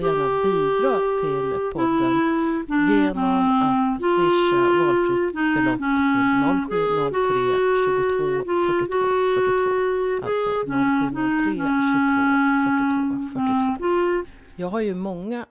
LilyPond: \new Staff \with { instrumentName = "clarinet" } { \time 4/4 \tempo 4 = 135 g'1 | e'2 d'4 c'4~ | c'4 f'2. | dis'4 cis'2 gis'4 |
fis'2. f'4 | fis'2. gis'4 | cis'4 dis'4 cis'2~ | cis'2 c'4 f'4 | }